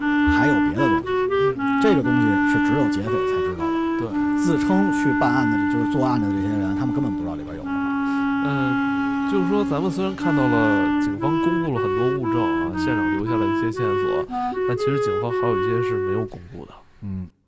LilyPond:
\new Staff \with { instrumentName = "clarinet" } { \time 4/4 \tempo 4 = 118 d'4. e'8 fis'8 g'8 cis'4 | d'2 fis'4 e'4 | d'1~ | d'2. cis'4~ |
cis'1 | d'2 e'4 fis'4 | e'4 dis'4 e'4 fis'4 | b8 fis'8 gis'4 fis'2 | }